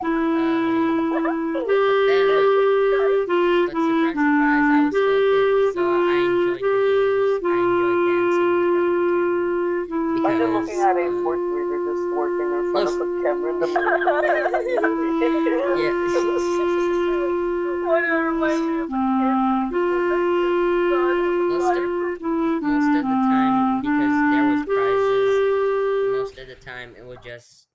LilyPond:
\new Staff \with { instrumentName = "clarinet" } { \time 4/4 \tempo 4 = 73 e'2 g'2 | f'8 e'8 d'4 g'4 f'4 | g'4 f'2. | e'4 f'2.~ |
f'2 e'4 f'4~ | f'2 e'4 c'4 | f'2. e'8 d'8 | c'4 d'4 g'2 | }